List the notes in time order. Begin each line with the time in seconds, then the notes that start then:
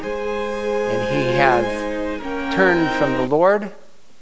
0.00 G#3 G#4 C5 G#5
1.11 F4
1.65 D#4
2.18 A#3 C#4 A#4 G5
2.73 C4 D#4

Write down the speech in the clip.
And he has turned from the Lord